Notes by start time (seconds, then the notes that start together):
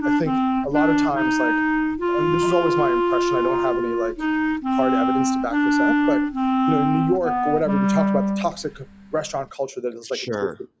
0.00 D4
0.22 C4
0.71 D4
1.12 D#4
1.98 F4
4.16 D#4
4.61 C4
5.49 D4
6.32 C4
7.21 B3
7.62 G3